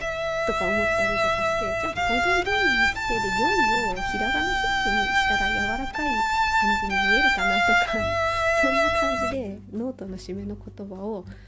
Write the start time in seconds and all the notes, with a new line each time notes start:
0.00 E5
1.95 F5
2.45 G5
2.95 A5
3.96 G5
5.93 A5
6.89 G5
7.38 F5
7.86 E5